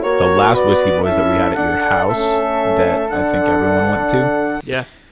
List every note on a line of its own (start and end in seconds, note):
0.00 0.52 A#3
0.00 1.03 F#4
0.00 0.52 C#5
0.52 1.04 B3
0.52 1.04 B4
0.52 1.03 D5
1.03 1.55 C#4
1.03 1.55 E4
1.03 4.61 A4
1.03 1.54 E5
1.54 2.06 D4
1.54 2.08 D4
1.54 2.05 F#5
2.07 3.10 A3
2.07 3.09 C#4
2.07 3.09 E5
3.09 4.61 D3
3.09 4.61 D4
3.09 4.61 F#5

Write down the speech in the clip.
the last Whiskey Boys that we had at your house that I think everyone went to. yeah